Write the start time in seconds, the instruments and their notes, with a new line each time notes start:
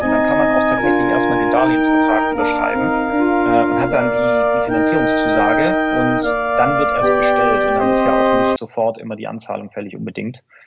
0.00 tuba C4, saxophone D#4, flute D#5, clarinet G#5
0.76 tuba D4, saxophone F4, flute A#4
1.55 saxophone D#4, tuba D#4, clarinet G5
2.33 tuba A#3, saxophone D4, clarinet F5
2.73 tuba C4, saxophone D#4
3.10 tuba D4, saxophone F4
3.88 tuba A#3, saxophone A#4, flute D5
4.67 tuba D#4, flute D#5, clarinet G5
6.22 tuba A#3, flute D5, clarinet F5
7.00 tuba B3, saxophone G4, clarinet G5
7.78 tuba C4, flute C5, clarinet D#5